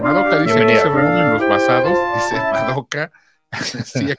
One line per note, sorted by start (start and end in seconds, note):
0.00 0.47 D4
0.00 0.24 F4
0.00 0.44 D5
0.00 0.45 F5
0.24 0.47 G4
0.44 0.91 A3
0.44 1.38 A4
0.44 0.90 C#5
0.44 0.91 E5
0.91 1.37 D4
0.91 1.38 D5
0.91 1.40 F5
1.37 1.83 E4
1.37 1.82 G4
1.37 2.08 C5
1.37 1.84 G5
1.82 2.29 F4
1.82 2.30 F4
1.82 2.53 A5
2.08 2.31 D5
2.30 2.76 C#4
2.30 2.76 E4
2.30 2.76 E5
2.53 2.76 G5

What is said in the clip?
Madoka dice que se reúnen los basados, dice Madoka.